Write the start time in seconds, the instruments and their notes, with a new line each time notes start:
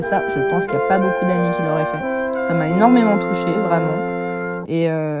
0.00 tuba A#3, trombone E4, horn G4, trumpet G5
0.35 tuba G3
0.67 tuba A3, trombone F4, horn C5, trumpet F5
1.01 trumpet G5
1.31 tuba A#3, horn D5
1.99 tuba C4, trombone E4, horn C5
2.33 trumpet F5
2.67 tuba F3, trombone C4, horn A4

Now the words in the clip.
ça, je pense qu'il n'y a pas beaucoup d'amis qui l'auraient fait. Ça m'a énormément touchée, vraiment. Et